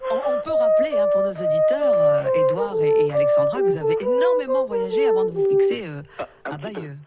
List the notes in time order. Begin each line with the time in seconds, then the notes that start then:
0.00 C5
0.21 D5
0.46 D#5
0.90 D5
1.35 D#5
1.79 D5
2.23 C5
2.57 A#4
2.71 A4
3.11 D5
3.55 G4
3.80 A4
4.01 B4
4.46 C5
4.70 A#4
4.89 A4
5.34 G4